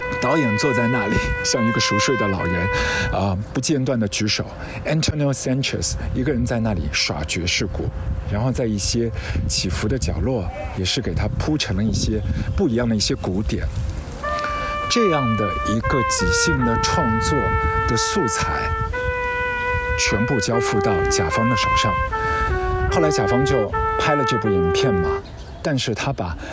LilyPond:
\new Staff \with { instrumentName = "trumpet" } { \time 4/4 \tempo 4 = 76 b'2 c''4 b'4 | c''1~ | c''1~ | c''1~ |
c''2 d''2 | c''8 ais'8 a'2. | b'2 g'4 c''4 | a'8 fis'8 g'4 a'4 g'4 | }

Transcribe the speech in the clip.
导演坐在那里，像一个熟睡的老人，啊，不间断的举手。Antonio Sanchez 一个人在那里耍爵士鼓，然后在一些起伏的角落，也是给他铺成了一些不一样的一些鼓点。这样的一个即兴的创作的素材，全部交付到甲方的手上。后来甲方就拍了这部影片嘛。但是他把